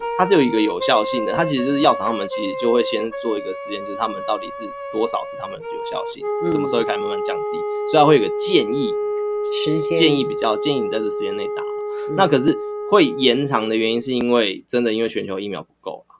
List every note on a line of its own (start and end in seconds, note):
0.00 0.75 A#4
0.78 1.55 C5
1.55 2.29 C#5
2.29 3.06 C5
3.09 5.58 C#5
5.58 6.15 A#4
6.16 14.22 G#4